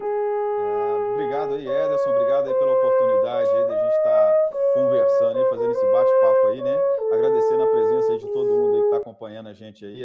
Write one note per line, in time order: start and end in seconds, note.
0.00 1.61 G#4
1.65 2.47 C#5
2.47 3.29 C5
3.30 3.69 C#5
3.69 4.51 D#5
4.51 5.33 C#5
5.33 5.54 C5
5.56 5.74 A#4
5.74 6.56 C5
6.58 6.98 C#5
6.98 8.21 A4
8.22 9.03 G#4